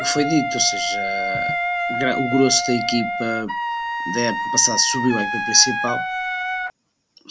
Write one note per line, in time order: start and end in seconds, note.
0.00 3.45 F5
3.48 5.09 A#5
5.09 5.88 G#5
5.88 6.69 F#5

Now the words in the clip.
que foi dito, ou seja, o grosso da equipa da época passada subiu à equipa principal, ou